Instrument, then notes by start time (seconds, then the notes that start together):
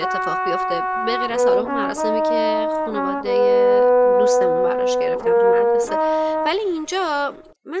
trombone
0.00 F#4
1.31 B3
1.66 C#4
1.95 D#4
2.91 C#4
3.23 B3
5.22 A#3
5.87 D#4